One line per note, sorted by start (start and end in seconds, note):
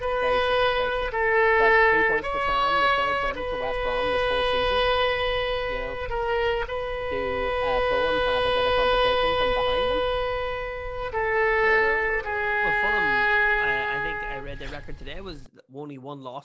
0.00 1.11 B4
1.12 2.22 A4
2.22 3.33 C#5
3.35 6.09 B4
6.09 6.65 A#4
6.67 11.12 B4
11.12 12.23 A4
12.24 14.46 G#4